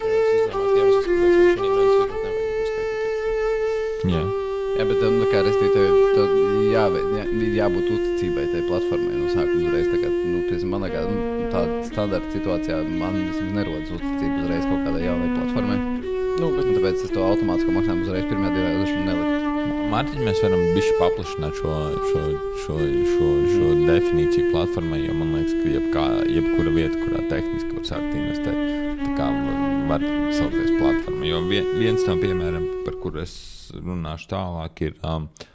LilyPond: \new Staff \with { instrumentName = "viola" } { \time 4/4 \tempo 4 = 58 a'8 g'8 f'8 g'8 a'2 | g'2. f'4~ | f'2~ f'8 ais4 dis'8~ | dis'4. cis'4 b4 fis'8~ |
fis'8 e'4 d'2 a'8~ | a'8 g'4. f'2 | e'2. d'4 | cis'4 d'8 e'8 fis'2 | }